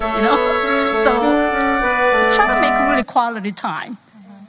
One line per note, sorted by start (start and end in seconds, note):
0.00 0.29 A3
0.00 1.80 A4
0.00 1.21 C#5
0.00 1.19 E5
0.29 0.59 B3
0.62 0.91 C#4
0.91 1.20 A3
1.20 1.51 D4
1.20 3.03 D5
1.20 2.42 F#5
1.51 1.81 C#4
1.81 2.11 B3
1.81 2.41 B4
2.11 2.41 A3
2.42 3.03 G#3
2.42 3.02 B3
2.42 3.02 E5